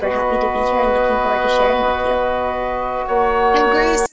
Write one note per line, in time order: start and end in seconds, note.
0.00 3.05 B3
0.00 4.06 F#4
0.00 3.05 B4
0.00 3.06 D#5
3.06 4.06 A#3
3.06 4.06 C#5
3.06 4.06 F#5